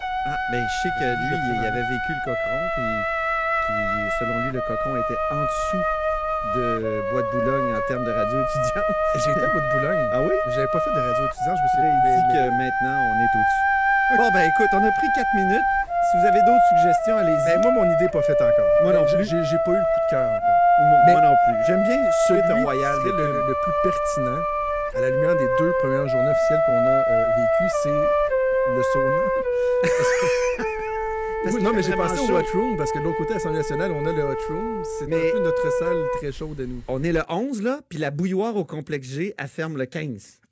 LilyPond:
\new Staff \with { instrumentName = "flute" } { \time 4/4 \tempo 4 = 53 fis''2 e''2 | dis''2 cis''4 dis''4~ | dis''2 fis''4 g''4~ | g''2 f''4 e''4 |
d''4 e''4 f''4 e''4 | d''2 c''4 e''4~ | e''8 d''8 c''4 b'4 a'4~ | a'2. b'4 | }